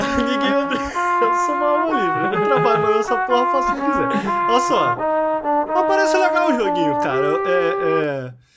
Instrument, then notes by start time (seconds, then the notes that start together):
trombone
0.00 C#4
0.94 F4
1.90 F#4
2.34 G#4
3.07 F#4
3.29 F4
3.77 C#4
4.26 F4
4.98 D#4
5.43 D4
5.67 D#4
6.62 D4
7.09 G4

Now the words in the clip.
ninguém obriga. Eu sou uma alma livre, eu não trabalho, mas essa porra eu faço o que eu quiser. Olha só. Mas parece legal o joguinho, cara. É, é...